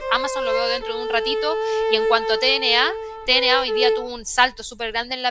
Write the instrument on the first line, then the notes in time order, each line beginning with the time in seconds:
violin
0.00 C5
0.80 A4
3.29 B4
3.66 A4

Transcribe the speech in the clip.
Amazon lo veo dentro de un ratito. Y en cuanto a TNA, TNA hoy día tuvo un salto súper grande en la